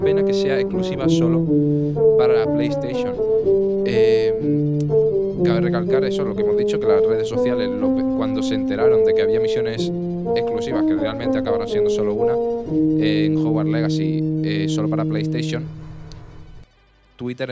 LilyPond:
\new Staff \with { instrumentName = "tuba" } { \time 4/4 \tempo 4 = 123 g4. fis8 e4 d4 | a4 d'8 cis'8 b8 a8 g4 | a4 d4 a8 g8 f4 | g4 gis4 a4 b4 |
c'2 a2 | f4 ais4 dis'8 cis'8 c'8 ais8 | gis4 ais4 dis2~ | dis1 | }